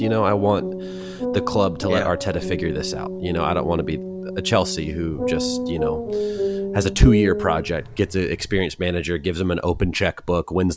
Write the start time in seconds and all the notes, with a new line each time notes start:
0.00 C#4
0.59 F#3
1.19 B3
1.80 C#4
2.39 F#3
5.18 B3
5.77 A#3
6.06 G#3
6.36 G3
7.01 G#3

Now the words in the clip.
You know, I want the club to let Yeah. Arteta figure this out. You know, I don't want to be a Chelsea who just, you know, has a two year project, gets an experienced manager, gives them an open checkbook, wins